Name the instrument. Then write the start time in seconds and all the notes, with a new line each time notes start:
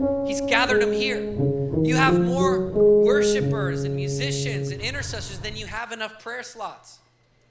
tuba
0.00 C#4
0.68 G#3
1.38 C#3
1.72 D#3
2.07 F3
2.37 F#3
2.73 G#3
3.40 C#3